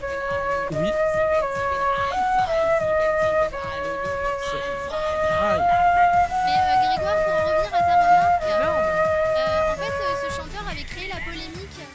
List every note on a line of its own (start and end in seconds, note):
0.00 0.70 C#5
0.71 1.41 D#5
1.41 2.11 C#5
2.11 2.46 F#5
2.46 2.79 E5
2.79 3.49 D#5
3.51 4.90 C#5
4.90 5.57 D#5
5.57 6.27 F5
6.29 6.96 F#5
6.96 7.66 D#5
7.71 8.39 F5
8.39 9.76 D#5
9.76 10.46 C#5